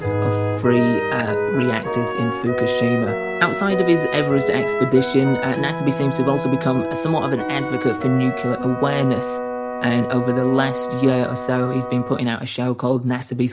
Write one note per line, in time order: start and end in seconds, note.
0.00 0.62 G#2
0.00 0.61 B3
0.00 0.61 D#4
0.00 0.61 G#4
0.62 1.23 G3
0.62 1.53 D#4
0.62 1.23 A#4
0.62 1.25 D#5
1.24 1.82 G#3
1.24 1.84 G#4
1.24 1.83 B4
1.53 1.84 E4
1.82 2.43 A#3
1.82 2.16 D#4
1.82 4.28 F#4
1.82 2.44 C#5
2.16 2.46 C#4
2.45 3.07 B3
2.45 3.04 B3
2.45 3.06 D#5
3.04 3.67 F#3
3.04 3.65 A#3
3.04 3.67 E5
3.67 4.59 B3
3.67 4.30 B3
3.67 4.29 D#5
4.28 4.91 G#3
4.28 4.89 G#4
4.28 4.90 E5
4.59 5.20 E4
4.91 5.51 B3
4.91 7.96 B4
4.91 5.52 F#5
5.23 5.51 D#4
5.51 6.74 E3
5.51 7.35 E4
5.51 7.36 G#5
6.74 7.36 E4
7.36 7.98 D#4
7.36 12.24 F#4
7.36 7.99 F#5
7.96 8.57 A#3
7.96 8.57 C#5
7.96 8.60 E5
8.57 12.24 B3
8.57 12.24 B4
8.57 12.24 D#5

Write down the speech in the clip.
of three uh, reactors in Fukushima. Outside of his Everest expedition, uh, seems to have also become somewhat of an advocate for nuclear awareness. And over the last year or so, he's been putting out a show called Nasubi's